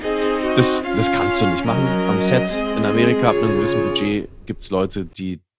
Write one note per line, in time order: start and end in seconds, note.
0.00 0.83 C4
0.00 0.82 D#4
0.00 0.43 G#4
0.00 0.83 D#5
0.43 0.83 F#4
0.83 1.66 C#4
0.83 2.48 C#4
0.83 1.63 F4
0.83 1.65 F5
1.63 2.48 F#3
1.63 2.46 A#4
1.63 3.29 D#5
2.49 3.29 G#3
2.49 3.26 C4
2.49 4.13 G#4
3.26 4.11 C#3
3.26 4.08 F4
3.26 4.11 C#5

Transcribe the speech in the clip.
Das, das kannst du nicht machen. Am Set in Amerika ab einem gewissen Budget gibt es Leute, die